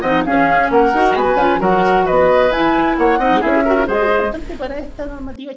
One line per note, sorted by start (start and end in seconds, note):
0.00 0.25 C4
0.00 0.25 D#4
0.00 0.23 D#5
0.00 0.23 F#5
0.24 0.93 C#4
0.24 0.70 C#4
0.24 0.71 G#4
0.24 0.69 F5
0.70 0.92 A#3
0.70 1.17 A#4
0.70 1.15 F#5
0.93 1.14 D#4
0.93 1.39 F#4
1.14 1.35 B3
1.14 1.59 B4
1.14 1.61 G#5
1.35 1.58 C#4
1.35 1.59 F4
1.59 2.05 F#3
1.59 2.50 F#4
1.59 2.05 A#4
1.59 2.06 F#5
2.05 2.51 B3
2.05 2.96 B4
2.05 2.51 D#5
2.51 2.96 E4
2.51 3.20 E4
2.51 2.97 G#5
2.97 3.18 A#3
2.97 3.19 C#5
2.97 3.42 F#5
3.18 3.41 C4
3.18 3.40 D#4
3.18 3.40 D#5
3.40 3.87 C#4
3.40 3.62 E4
3.40 3.63 G#4
3.40 3.88 E5
3.65 3.85 F#4
3.65 3.87 A#4
3.85 4.33 G#3
3.85 4.30 G#4
3.85 4.32 C5
3.85 4.36 D#5